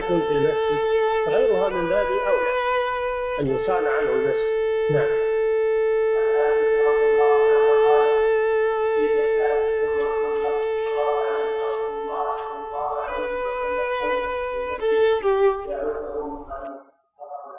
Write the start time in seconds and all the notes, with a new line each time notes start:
0.00 A4
1.70 B4
3.47 A4
13.07 B4
14.79 A4
15.22 G4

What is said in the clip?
تكون في المسجد غيرها من باب أولى. أن يصان عنه المسجد. نعم. عن عائشة رضي الله عنها قالت أصيب سعد يوم الخندق فقال عليه رسول الله صلى الله عليه وسلم خيمة في المسجد يعوده من